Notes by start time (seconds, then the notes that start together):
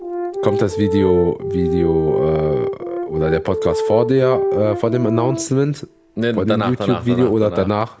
0.00 F4
0.32 G4
0.69 A4
1.39 G4
2.79 F4
3.08 G4
3.44 A4
4.12 G4
4.64 F4
4.81 E4